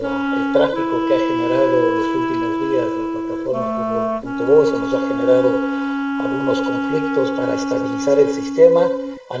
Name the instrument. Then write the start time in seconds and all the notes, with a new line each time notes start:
clarinet
0.01 C#4
0.72 E4
3.51 A3
4.22 C#4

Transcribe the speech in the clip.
el tráfico que ha generado los últimos días la plataforma fútbol.bo, eso nos ha generado algunos conflictos para estabilizar el sistema, han